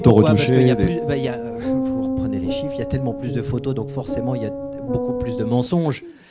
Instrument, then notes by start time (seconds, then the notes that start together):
tuba
0.00 A#3
1.63 C4
2.46 C#4
3.25 C#3
4.07 C#4
4.87 B3